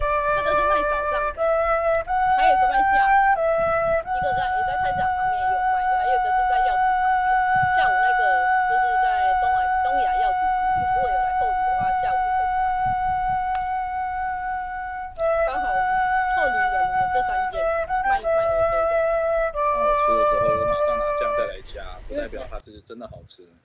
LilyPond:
\new Staff \with { instrumentName = "flute" } { \time 4/4 \tempo 4 = 89 d''2 e''4 fis''4 | g''4 e''4 fis''2~ | fis''1~ | fis''1~ |
fis''1~ | fis''2~ fis''8 e''8 fis''4~ | fis''2 e''8 fis''16 g''16 e''4~ | e''4 d''2. | }